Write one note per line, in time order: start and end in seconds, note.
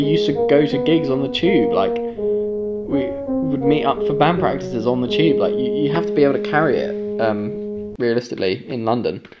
0.00 0.35 G#3
0.35 0.70 A#3
0.70 1.43 B3
1.44 2.16 A#3
2.16 2.88 G#3
2.90 3.26 C#4
3.26 3.60 C4
3.60 3.95 A#3
3.95 4.31 G#3
4.34 5.05 F#3
5.05 7.95 G#3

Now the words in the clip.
used to go to gigs on the tube like we would meet up for band practices on the tube. Like you, you have to be able to carry it. Um, realistically, in London,